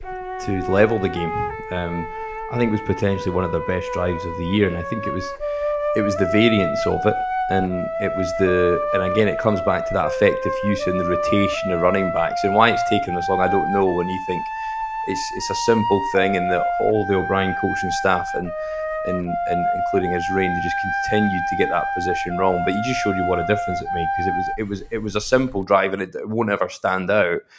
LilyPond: \new Staff \with { instrumentName = "flute" } { \time 4/4 \tempo 4 = 78 fis'4. gis'8 a'2 | b'2 cis''4 d''4 | e''4 fis''4 e''4 d''4 | e''4 c''4 d''4 e''4 |
f''4 g''4 a''2 | ais''4 f''4 g''2 | dis''4 f''4 g''2~ | g''4 f''2 g''4 | }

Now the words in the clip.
to level the game, um, I think was potentially one of their best drives of the year, and I think it was it was the variance of it and it was the and again it comes back to that effective use in the rotation of running backs and why it's taken this long I don't know when you think it's it's a simple thing, and that all the O'Brien coaching staff and and and including his reign, they just continued to get that position wrong. But he just showed you what a difference it made because it was it was it was a simple drive and it, it, won't ever stand out.